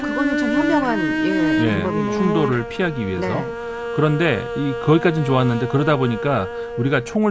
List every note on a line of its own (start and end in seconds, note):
0.00 0.85 D4
0.85 1.67 D#4
1.67 2.52 G#3
2.55 7.16 A#3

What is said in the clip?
그거는 참 현명한 예, 예 방법이네요. 충돌을 피하기 위해서. 네. 그런데 이 거기까지는 좋았는데 그러다 보니까 우리가 총을